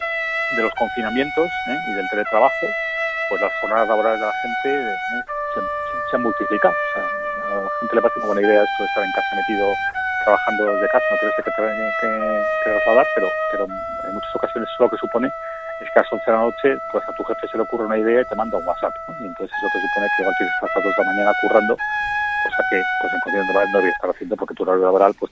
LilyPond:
\new Staff \with { instrumentName = "trumpet" } { \time 4/4 \tempo 4 = 80 e''4 fis''2 e''4~ | e''4 fis''2 d''4~ | d''2.~ d''16 g''8.~ | g''4~ g''16 fis''4 dis''4 e''8.~ |
e''16 dis''2 e''4.~ e''16~ | e''1~ | e''2 gis''4 fis''8 e''8 | fis''4 gis''4 fis''4 gis''4 | }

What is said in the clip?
de los confinamientos y del teletrabajo, pues las jornadas laborales de la gente se, han multiplicado. A la gente le parece una buena idea esto de estar en casa metido trabajando desde casa, no tenerse que, que, que, trasladar, pero, pero en muchas ocasiones eso lo que supone es que a las 11 de la noche, pues a tu jefe se le ocurre una idea y te manda un WhatsApp, Y entonces eso te supone que igual tienes que estar hasta las 2 de la mañana currando, cosa que pues en condiciones normales no debería estar haciendo porque tu horario laboral pues